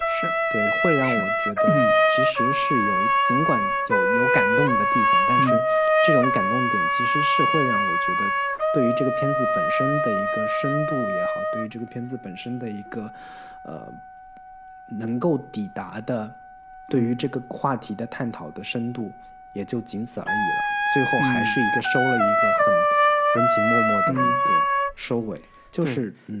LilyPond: \new Staff \with { instrumentName = "trumpet" } { \time 4/4 \tempo 4 = 77 e''2 dis''4 cis''4~ | cis''4 b'4 cis''4 dis''4 | cis''2. dis''4~ | dis''2. fis''4~ |
fis''1~ | fis''1~ | fis''2 gis''2 | fis''8 e''8 d''4 e''4 cis''4 | }